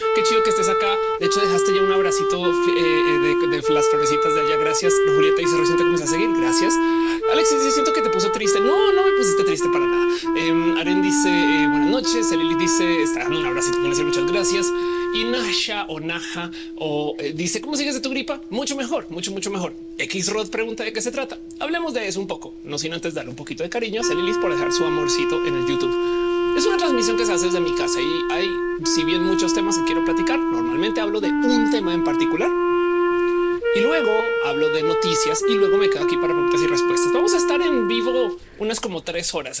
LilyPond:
\new Staff \with { instrumentName = "clarinet" } { \time 4/4 \tempo 4 = 50 a'4 g'4 f'4 a'4 | g'8 f'8 e'4 a'4 g'4 | f'8 e'8 d'4 e'4 f'4~ | f'4 e'2.~ |
e'1 | f'1 | e'2 d'8 e'8 f'4 | ais'4 a'8 g'8 f'2 | }